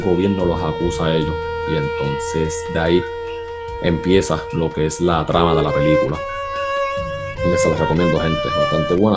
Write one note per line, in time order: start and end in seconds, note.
0.00 5.30 A#4
5.32 5.68 G#4
5.68 6.09 C5
6.14 7.36 C#5
7.37 7.75 C5
7.75 7.96 A#4
7.96 8.15 C5
8.15 8.97 D5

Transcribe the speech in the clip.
gobierno los acusa a ellos. Y entonces de ahí empieza lo que es la trama de la película les las recomiendo, gente. Bastante buena,